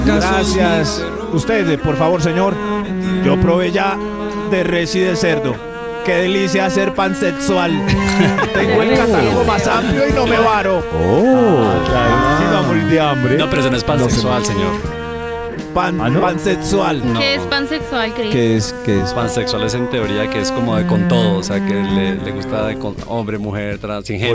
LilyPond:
\new Staff \with { instrumentName = "cello" } { \time 4/4 \tempo 4 = 84 gis2 cis'8 c'8 ais8 gis8 | fis4 gis4.~ gis16 a4 ais16~ | ais8. c'4 cis'4 g4 a16~ | a8. ais4 a4 ais4 c'16~ |
c'8. d'4 dis'8 d'8 c'8 ais8 gis16~ | gis8. ais4 dis2 ais16~ | ais2 b2 | c'4 f4 g4 c4 | }